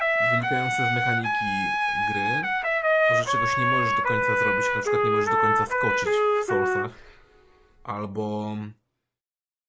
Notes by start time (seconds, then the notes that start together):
0.00 E5
0.42 F#5
1.23 G#5
2.43 F#5
2.63 E5
2.83 D#5
3.26 C#5
4.04 B4
4.86 G#4
5.26 A4
5.70 B4
6.05 G#4
6.48 F#4